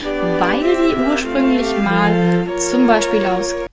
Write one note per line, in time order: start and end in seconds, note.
0.00 0.61 B3
0.00 0.61 D4
0.00 1.24 G4
0.00 0.61 D5
0.61 0.92 C4
0.61 1.84 C4
0.61 1.22 E5
0.93 1.22 A#3
1.22 1.84 A3
1.22 1.54 F4
1.22 2.47 F5
1.57 1.87 G4
1.85 2.46 F3
1.85 3.67 F4
1.85 2.46 A4
2.46 3.67 A#3
2.46 3.67 A#4
2.46 3.67 C#5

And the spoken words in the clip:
weil sie ursprünglich mal zum Beispiel aus